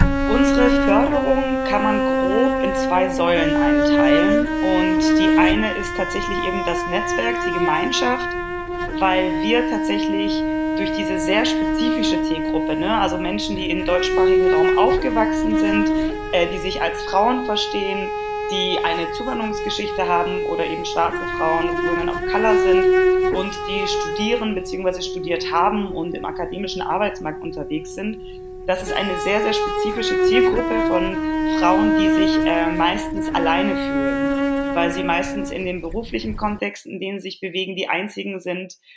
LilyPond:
\new Staff \with { instrumentName = "cello" } { \time 4/4 \tempo 4 = 54 cis'4 c'2 d'4 | dis'4 f'2. | dis'1~ | dis'8 fis'4 dis'4 gis'4.~ |
gis'2. f'4 | fis'4 gis'4 fis'2~ | fis'2 gis'4 fis'8 e'8 | dis'2 cis'2 | }